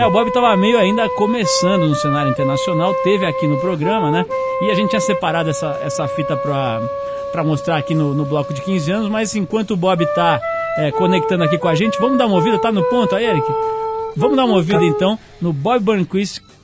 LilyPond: \new Staff \with { instrumentName = "saxophone" } { \time 4/4 \tempo 4 = 127 b'2. c''4 | d''4 c''2. | a'4 c''2 cis''4~ | cis''1~ |
cis''1~ | cis''4 d''4 e''4 a'4 | d''8 b'8 cis''4 a'4 b'4 | a'2 gis'8 fis'8 gis'4 | }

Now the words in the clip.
É, o Bob estava meio ainda começando no cenário internacional, teve aqui no programa, né? E a gente tinha separado essa, essa fita para para mostrar aqui no, no bloco de 15 anos, mas enquanto o Bob tá é, conectando aqui com a gente, vamos dar uma ouvida, tá no ponto aí, Eric? Vamos dar uma ouvida então no Bob Burnquist,